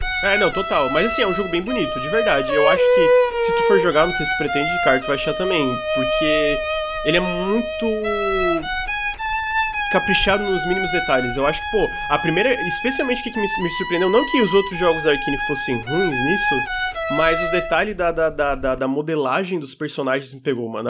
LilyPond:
\new Staff \with { instrumentName = "violin" } { \time 4/4 \tempo 4 = 108 fis''4 e''2 dis''4~ | dis''8 cis''8 b'4 ais'4 fis''4 | f''4 dis''2.~ | dis''2~ dis''8 e''4 fis''8 |
gis''8 a''4 gis''4 fis''4.~ | fis''8 gis''2.~ gis''8 | a''8 b''2 gis''4.~ | gis''8 fis''8 gis''4 fis''8 e''4. | }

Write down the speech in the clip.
É, não, total. Mas assim, é um jogo bem bonito, de verdade. Eu acho que se tu for jogar, não sei se tu pretende, cara, tu vai achar também. Porque ele é muito caprichado nos mínimos detalhes. Eu acho que, pô, a primeira. Especialmente o que que me, me surpreendeu, não que os outros jogos da Arkane fossem ruins nisso. Mas o detalhe da, da, da, da, da modelagem dos personagens me pegou, mano.